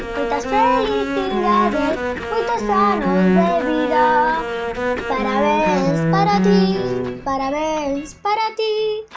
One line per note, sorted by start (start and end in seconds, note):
0.00 0.43 A#3
0.43 0.87 C4
0.88 1.30 C#4
1.30 1.72 G#3
1.72 1.93 C#4
1.94 2.16 B3
2.18 2.58 A#3
2.58 3.02 G#3
3.04 3.46 F#3
3.46 4.33 B3
4.34 4.75 A#3
4.75 4.97 B3
4.99 5.16 A#3
5.16 5.60 G#3
5.65 5.84 F#3
5.84 6.27 E3
6.31 6.73 F#3
6.73 7.17 B2